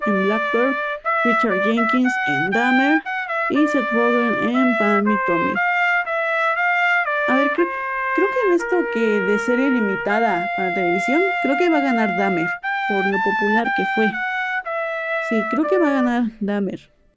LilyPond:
\new Staff \with { instrumentName = "trumpet" } { \time 4/4 \tempo 4 = 119 d''2 e''4 d''8 e''8 | fis''4 g''4 fis''8 e''8 d''4~ | d''4 e''4 c''4 f''4 | e''4 f''4 d''4 c''4~ |
c''4 ais'2. | f''1~ | f''4 g''4 a''4 g''4 | fis''4 e''2 d''4 | }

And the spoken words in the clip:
en Blackbird, Richard Jenkins en Dahmer y Seth Rogen en Pammy Tommy. A ver, creo, que en esto que de serie limitada para televisión, creo que va a ganar Dahmer, por lo popular que fue. Sí, creo que va a ganar Dahmer,